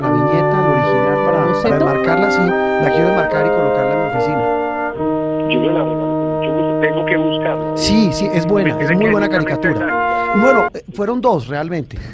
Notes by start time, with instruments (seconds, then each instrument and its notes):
0.00 tuba D3, trombone D4, horn F#4, trumpet D5
0.83 tuba G3, horn B4
1.63 trombone C4, tuba C4, horn G4, trumpet D#5
2.06 trombone D4, trumpet F5
2.47 trombone D#4, trumpet G5
2.90 tuba A#3
3.28 tuba G#3, horn C5, trumpet F5
4.11 tuba A#3, trombone D4, horn A#4
4.94 tuba D#3, trombone D#4, trumpet G5
9.07 tuba D#4
9.87 tuba A#3, trombone F4, trumpet F5
10.30 horn G#4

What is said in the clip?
La viñeta, el original para, para enmarcarla, sí. La quiero enmarcar y colocarla en mi oficina. Yo se la regalo con mucho gusto. Tengo que buscarla. Sí, sí, es buena, es muy buena caricatura. exacta. Bueno, eh, fueron dos realmente,